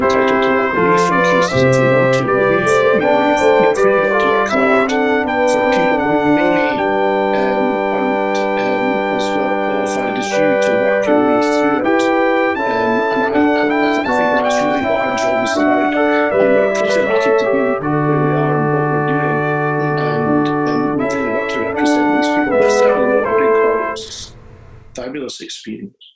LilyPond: <<
  \new Staff \with { instrumentName = "trumpet" } { \time 4/4 \tempo 4 = 80 c''4. d''8 e''4 d''4 | g''4 d''4 e''8 fis''8 g''4 | fis''4 g''2.~ | g''2~ g''8. fis''4 g''16~ |
g''8. a''4 fis''8 g''8 a''8 g''8.~ | g''8. fis''4 e''2 d''16~ | d''1 | e''4 fis''4 e''8 d''8 c''4 | }
  \new Staff \with { instrumentName = "horn" } { \time 4/4 g'4 a'8 b'8 c''4 b'8 c''8 | d''8 c''8 b'8 a'8 g'8 a'8 b'4 | a'8 c''8 b'2.~ | b'4.~ b'16 d''2 b'16~ |
b'8. a'2 d''4 e''16~ | e''4~ e''16 d''4. cis''4 a'16~ | a'1~ | a'2 b'4 a'4 | }
  \new Staff \with { instrumentName = "trombone" } { \time 4/4 e'4 f'4 g'2 | d'4 g'8 f'8 e'8 d'4.~ | d'1~ | d'4.~ d'16 b'4 a'4 g'16~ |
g'8. e'4 d'8 e'8 fis'4 e'16~ | e'8. fis'8 a'8 b'8 e'16 b'16 a'8 g'8 fis'16~ | fis'1 | e'4 d'4 b4 e'4 | }
  \new Staff \with { instrumentName = "tuba" } { \time 4/4 c'4 f4 c4 g8 a8 | b8 a8 g4 c'4 b8 c'8 | d'4 g2.~ | g2~ g8. d'4 e'16~ |
e'8. cis'4 d'4 b4 cis'16~ | cis'8. d'4 g4 a4 d16~ | d2. d'4 | cis'4 d'4 gis4 a4 | }
>>